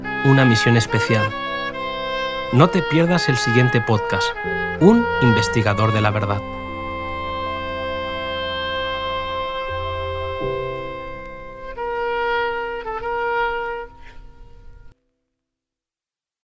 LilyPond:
\new Staff \with { instrumentName = "oboe" } { \time 4/4 \tempo 4 = 138 gis'2 ais'8 c''8 cis''4 | c''2 ais'4 gis'4~ | gis'4 ais'4 gis'4 ais'4~ | ais'4 cis''4 c''2~ |
c''1~ | c''1~ | c''2. ais'4~ | ais'4. a'8 ais'2 | }